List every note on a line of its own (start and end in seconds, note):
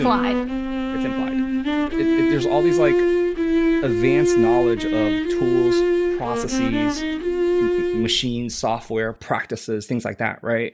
0.00 0.47 B3
0.47 1.65 C4
1.65 1.89 D4
1.91 2.39 E4
2.39 3.35 F4
3.36 3.84 E4
3.85 4.77 F4
4.77 5.24 D#4
5.24 6.20 F4
6.24 6.48 A#3
6.48 6.72 C4
6.72 6.95 D4
6.95 7.19 D#4
7.20 8.16 F4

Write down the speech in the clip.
implied. It's implied. It, it, there's all these like advanced knowledge of tools, processes, m- machines, software, practices, things like that, right?